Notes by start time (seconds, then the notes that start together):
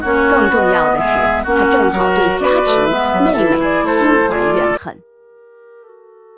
0.00 A#3 C#4 F#4 C#5
0.48 B3 D#5
0.96 G#3 G#4 E5
1.43 A#3 C#4 F#4 F#5
1.92 F#3 F#4 A#4
2.39 B3 B4 D5
2.65 A3
2.86 G#3 B3 E5
3.12 F#3
3.32 E3 E4 A4
3.60 G#4 D5
3.82 A3 A4 C5
4.29 F4 G#4 D5
4.55 A4